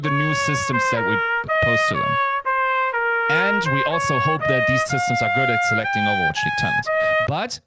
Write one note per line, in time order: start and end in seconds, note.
0.03 0.73 C#5
0.73 0.96 C5
0.96 1.45 A#4
1.48 1.94 D#5
1.94 2.42 C#5
2.45 2.92 C5
2.92 3.65 A#4
3.65 3.89 C5
3.90 4.39 C#5
4.39 4.88 D#5
4.89 5.83 F5
5.83 6.32 G5
6.34 6.83 G#5
6.85 7.27 D#5